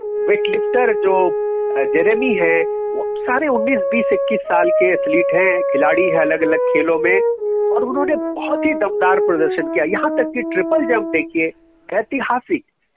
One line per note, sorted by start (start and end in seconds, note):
0.00 3.44 G#4
3.45 4.44 C#5
4.44 4.91 D#5
4.91 6.38 C#5
6.38 6.88 B4
6.90 7.37 A#4
7.37 7.87 G#4
7.89 8.11 F#4
8.11 8.35 E4
8.35 8.84 D#4
8.85 9.34 G#4
9.34 9.57 F#4
9.57 9.82 E4
9.87 10.33 D#4
10.33 11.31 E4